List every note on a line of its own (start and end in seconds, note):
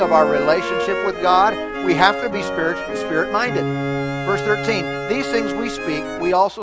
0.00 0.58 A3
0.00 0.58 C4
0.00 0.86 F4
0.00 0.54 C5
0.54 0.86 A#3
0.54 1.15 A#3
0.54 1.12 C#5
0.86 1.15 F#4
0.86 1.13 A#4
1.12 1.72 C4
1.12 1.43 F4
1.12 2.28 G#4
1.12 1.70 D#5
1.43 1.71 D#4
1.71 2.86 C#4
1.71 2.29 C#4
1.71 2.31 F5
2.30 2.88 F#3
2.30 2.88 A#4
2.30 3.46 D#5
2.86 3.46 G#3
2.86 3.44 C4
2.86 6.33 G#4
3.46 5.19 C#3
3.46 5.75 C#4
3.46 5.76 F5
5.20 5.75 C#4
5.75 6.33 C4
5.75 6.33 D#4
5.75 6.04 G#5
6.04 6.19 F#5
6.21 6.33 G#5